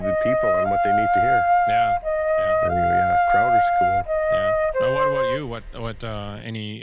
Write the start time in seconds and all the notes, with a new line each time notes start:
0.00 D#5
0.64 F5
2.02 D#5
2.68 F5
4.05 D#5
4.73 C5